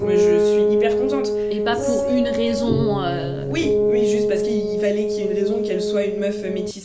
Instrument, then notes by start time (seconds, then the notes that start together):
tuba
0.00 G#3
1.78 C#4
2.69 C#3
3.61 G#3